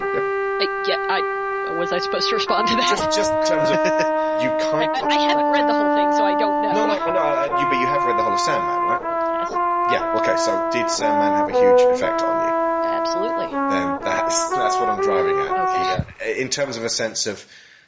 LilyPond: \new Staff \with { instrumentName = "trombone" } { \time 4/4 \tempo 4 = 120 g'1~ | g'4 f'4 dis'2~ | dis'2 d'2~ | d'2 e'4 f'4~ |
f'2 e'4 f'4 | e'2 d'4 b4 | e'2. cis'4 | e'4 fis'4 g'4 fis'4 | }